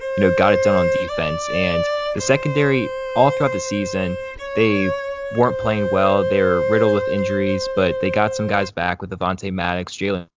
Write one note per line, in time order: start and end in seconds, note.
0.00 1.08 C5
1.08 2.17 D5
2.18 4.36 C5
4.38 5.44 C#5
5.44 8.69 C5